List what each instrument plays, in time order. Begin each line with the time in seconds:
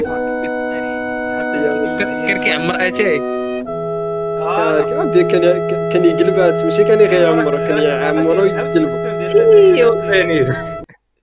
0.00 tuba B3, horn D#4 B4, clarinet F#5
2.90 horn F#4, clarinet D#5
3.64 tuba E3, horn G#4, clarinet E5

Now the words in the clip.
فاك عرفتي كان كيعمر أتاي. آه. كان عادي كان كان يقلبها ماشي كان يعمرو كان يعمرو ويقلبو الكستون ديال أتاي ايوا يا كسيم. ثاني.